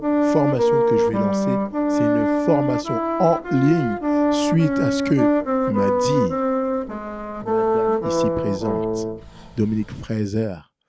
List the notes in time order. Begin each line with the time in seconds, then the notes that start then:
0.00 D4
0.57 A#3
1.11 G3
1.72 D4
2.84 E4
3.43 F4
4.00 D4
4.57 C#4
5.15 D4
5.44 C4
5.72 B3
6.28 C4
6.88 G#3
7.44 A3
8.00 E3
8.59 A2